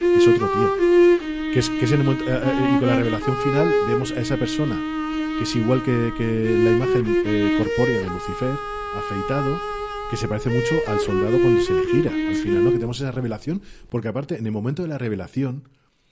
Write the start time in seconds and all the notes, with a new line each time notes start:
0.01 F4
0.39 G4
0.78 F4
1.20 D#4
2.42 C#4
2.82 C4
3.03 D#4
3.21 G#4
4.02 D#4
6.44 F4
6.81 F#4
7.06 F4
7.24 D#4
7.65 A#4
8.06 G#4
10.48 A#4
10.86 G#4
11.08 F#4
11.27 F4
11.65 F#4
11.86 F4
12.08 D#4
12.46 F4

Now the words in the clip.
Es otro tío. Que es, que es en el momento- eh, y con la revelación final vemos a esa persona que es igual que, que la imagen eh, corpórea de Lucifer, afeitado, que se parece mucho al soldado cuando se le gira al final, ¿no? Que tenemos esa revelación, porque aparte, en el momento de la revelación,